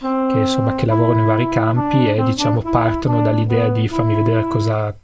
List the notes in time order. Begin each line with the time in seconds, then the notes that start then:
0.01 C4
0.87 E4
1.74 D4
2.15 C4
2.36 D4
2.61 E4
3.04 D4
3.46 B3
3.88 E4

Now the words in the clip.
che, insomma, che lavorano in vari campi e diciamo partono dall'idea di fammi vedere cosa,